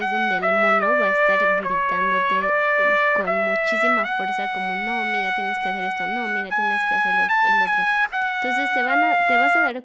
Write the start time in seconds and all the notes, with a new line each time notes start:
0.00 F#5
0.41 E5
0.80 D5
1.63 C#5
2.41 D5
3.26 E5
4.04 F#5
6.49 G#5
7.29 A5
7.66 G#5
8.12 F#5
8.89 F5